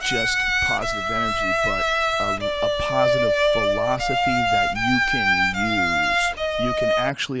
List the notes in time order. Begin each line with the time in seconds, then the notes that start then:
0.00 F#5
0.81 E5
2.40 D5
3.99 F5
4.74 G5
5.53 F5
6.37 D#5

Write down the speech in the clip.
just positive energy, but a, a positive philosophy that you can use. You can actually